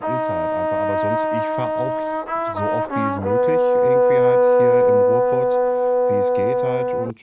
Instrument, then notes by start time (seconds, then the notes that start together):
trombone
0.02 D#4
2.26 E4
2.55 D#4
2.89 C#4
3.22 B3